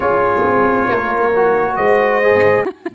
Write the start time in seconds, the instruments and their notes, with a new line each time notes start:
0.00 tuba C#4, trombone F4, horn G#4, trumpet C#5
0.43 tuba C4
0.89 tuba A#3, horn A#4
1.35 trombone F#4
1.76 tuba G#3, horn C5, trumpet D#5
2.22 trombone G#4